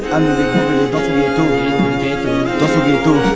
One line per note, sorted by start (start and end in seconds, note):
0.00 0.91 C4
0.00 0.89 D#4
0.00 2.89 G#4
0.00 0.91 F#5
0.91 2.47 C#4
0.91 1.36 C#4
0.91 2.24 F5
1.36 2.03 C#3
2.03 2.47 C#4
2.24 2.45 D#5
2.45 2.91 C4
2.45 2.90 D#4
2.45 3.12 F5
2.90 3.35 A#3
2.90 3.34 C#4
2.90 3.35 A#4
3.15 3.35 F#5